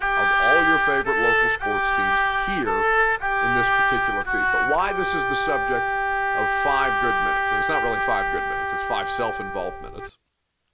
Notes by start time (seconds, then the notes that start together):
0.00 G4
1.04 A4
1.60 G4
2.65 A4
3.20 G4
4.25 F#4
4.78 G4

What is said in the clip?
of all your favorite local sports teams here in this particular feed. But why this is the subject of five good minutes, and it's not really five good minutes, it's five self involved minutes.